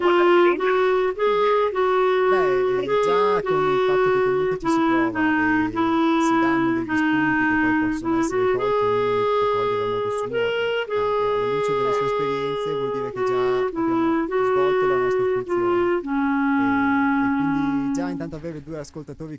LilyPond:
\new Staff \with { instrumentName = "clarinet" } { \time 4/4 \tempo 4 = 105 f'4 fis'4 gis'4 fis'4~ | fis'4 gis'4 fis'2 | e'4 dis'4 e'2 | dis'2 e'8 fis'8 gis'4~ |
gis'2 ais'4 gis'4~ | gis'2. fis'4 | e'4 fis'2 f'4 | cis'1 | }